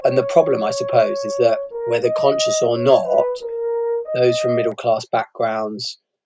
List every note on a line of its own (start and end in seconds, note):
0.00 1.69 C#5
1.71 2.03 A#4
2.03 2.70 D#5
2.73 3.05 C#5
3.05 3.38 B4
3.40 4.05 A#4
4.05 4.72 D#5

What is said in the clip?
And the problem, I suppose, is that whether conscious or not, those from middle class backgrounds